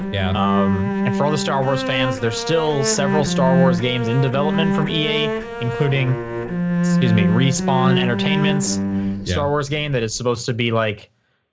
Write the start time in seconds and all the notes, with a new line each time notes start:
0.00 G3
1.63 C4
2.17 A#3
2.71 A3
2.97 G3
3.25 F3
3.80 A#3
4.33 G3
4.87 A3
5.42 A#3
5.94 A#2
6.48 F3
7.57 F#3
8.09 G3
8.65 G2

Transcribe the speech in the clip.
Yeah. Um, and for all the Star Wars fans, there's still several Star Wars games in development from EA, including excuse me, Respawn Entertainment's yeah. Star Wars game that is supposed to be like